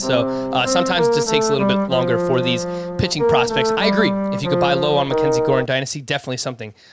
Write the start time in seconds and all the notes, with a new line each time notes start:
0.00 C3
0.63 C4
0.96 A#3
1.25 A3
1.58 G3
1.88 F3
3.18 A#3
3.48 A3
3.79 G3
4.42 F3
5.08 D#3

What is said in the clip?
So uh, sometimes it just takes a little bit longer for these pitching prospects. I agree. If you could buy low on Mackenzie Gore in Dynasty, definitely something